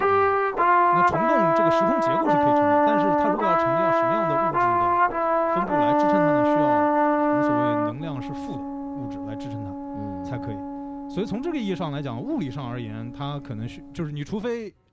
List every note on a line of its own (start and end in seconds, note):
0.00 0.54 G4
0.58 1.13 F4
1.13 2.24 E4
2.24 3.38 D4
3.40 4.53 E4
4.53 5.09 F4
5.10 5.67 E4
5.67 7.92 D4
7.92 14.42 C#4